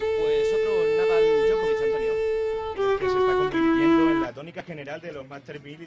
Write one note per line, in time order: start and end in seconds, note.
0.00 2.75 A4
2.75 3.00 G4
3.01 3.51 F#4
3.52 4.27 E4